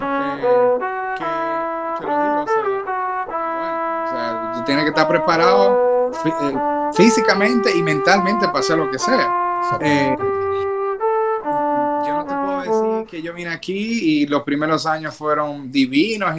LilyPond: \new Staff \with { instrumentName = "trombone" } { \time 4/4 \tempo 4 = 147 cis'4 b4 fis'4 e'4~ | e'4 d'4 a'8 g'8 fis'4 | e'1 | dis'4 b2 e'4 |
d'4 a'4 g'2 | f'4 g'4 f'2 | d'4 g'2 a'4 | d'2 cis'4 a4 | }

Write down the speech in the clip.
Eh, que te lo digo, o sea, bueno, o sea, tú tienes que estar preparado eh, físicamente y mentalmente para hacer lo que sea. Yo no te puedo decir que yo vine aquí y los primeros años fueron divinos